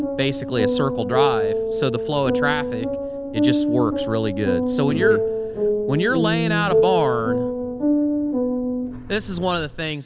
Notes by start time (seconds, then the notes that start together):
0.00 C#4
0.57 B3
1.11 A3
2.26 B3
2.81 C#4
3.34 D4
3.91 C#4
4.44 B3
4.98 A3
5.55 G#3
6.10 E3
6.69 A3
7.24 B3
7.79 D4
8.32 B3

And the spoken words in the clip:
basically a circle drive, so the flow of traffic it just works really good. So when you're when you're laying out a barn, this is one of the things